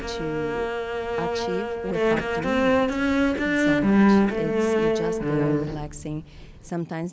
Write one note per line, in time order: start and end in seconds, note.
0.00 1.94 A#3
1.94 2.17 A3
2.19 2.42 A#3
2.43 2.89 C4
2.89 3.35 C#4
3.38 3.82 D4
3.82 4.29 G3
4.30 5.20 A3
5.20 5.67 D3